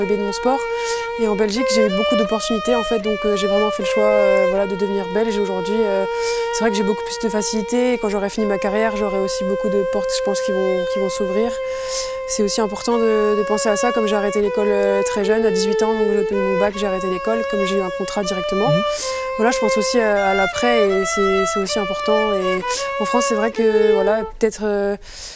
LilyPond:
\new Staff \with { instrumentName = "violin" } { \time 4/4 \tempo 4 = 79 ais'2 c''8 d''8 dis''4 | d''4 c''4 ais'2~ | ais'2. c''4~ | c''1~ |
c''4 cis''2 b'4 | a'4. b'8 cis''2 | d''4 c''4. f''8 d''8 e''8~ | e''8 d''4 cis''16 b'16 cis''4 a'4 | }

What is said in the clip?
le biais de mon sport. Et en Belgique, j'ai eu beaucoup d'opportunités en fait. Donc euh, j'ai vraiment fait le choix voilà, de devenir belge. Aujourd'hui, c'est vrai que j'ai beaucoup plus de facilité. quand j'aurai fini ma carrière, j'aurai aussi beaucoup de portes, je pense, qui vont, qui vont s'ouvrir c'est aussi important de, penser à ça. Comme j'ai arrêté l'école euh, très jeune, à 18 ans, donc j'ai obtenu mon bac, j'ai arrêté l'école, comme j'ai eu un contrat directement. Mhm. Voilà, je pense aussi à, l'après et c'est aussi important. Et en France, c'est vrai que voilà, peut-être. Euh,